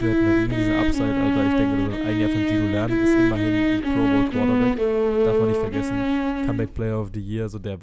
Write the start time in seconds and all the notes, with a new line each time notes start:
0.00 E4
0.51 D#4
0.93 C#4
1.91 D#4
2.89 E4
3.34 D#4
3.83 C#4
4.32 B3
4.77 A3
5.72 C#4